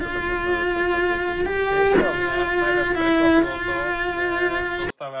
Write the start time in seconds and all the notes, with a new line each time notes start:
0.00 F4
1.45 G4
2.01 F4
2.95 E4
3.42 F4